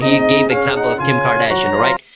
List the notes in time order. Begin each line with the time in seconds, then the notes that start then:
0.00 C4 D#4 G#4 D#5
0.49 C#4 F5
0.74 D#4 F#5
0.97 C#3 F4 C#5 G#5
1.48 F#3 F#4 A#5
1.76 F4